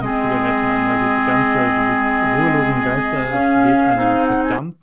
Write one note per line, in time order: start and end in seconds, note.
0.00 3.27 G#3
0.00 3.28 C4
0.00 4.58 G#4
0.00 3.26 D#5
3.28 3.93 C#4
3.28 3.95 C#4
3.28 4.26 F5
3.94 4.58 C4
3.94 4.58 D#4
4.26 4.42 F#5
4.43 4.58 G#5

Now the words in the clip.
eine Zigarette an, weil diese ganze, diese ruhelosen Geister, es geht einem verdammt